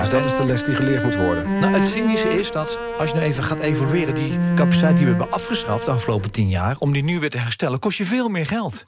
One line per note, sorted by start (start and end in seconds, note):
0.00 0.48 C4
0.51 1.45 D4
1.45 1.90 G3
1.90 2.38 A3
2.39 3.35 A#3
3.37 4.29 D#3
4.29 5.22 F3
5.22 6.18 A#3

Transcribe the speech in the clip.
Dus dat is de les die geleerd moet worden. Nou, het cynische is dat als je nou even gaat evalueren... die capaciteit die we hebben afgeschaft de afgelopen tien jaar... om die nu weer te herstellen, kost je veel meer geld.